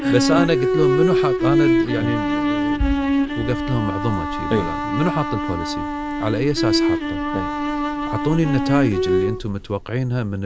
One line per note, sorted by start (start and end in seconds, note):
0.00 0.47 C#4
0.47 1.39 F#4
1.39 1.86 E4
1.87 2.79 D4
2.79 3.26 C#4
3.28 6.56 D4
6.56 7.00 E4
7.00 8.41 D4
8.42 8.89 C#4
8.91 9.38 F#4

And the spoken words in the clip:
بس أنا قلت لهم منو حاط أنا يعني وقفت لهم معظمه شي منو حاط ال policy؟ على أي أساس حاطه؟ اي أعطوني النتائج اللي أنتم متوقعينها من